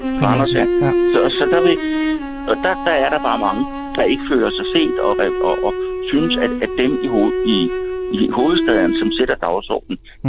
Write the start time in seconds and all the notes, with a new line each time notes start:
0.00 C4
0.43 F4
1.32 F#4
1.76 D#4
2.18 C#4
4.40 F#4
6.16 B3
6.64 F#4
8.37 E4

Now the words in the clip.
Randers, sige. ja. så, så der, vil, og der, der er der bare mange, der ikke føler sig set og, og, og synes, at, at dem i, ho, i, i hovedstaden, som sætter dagsordenen, mm.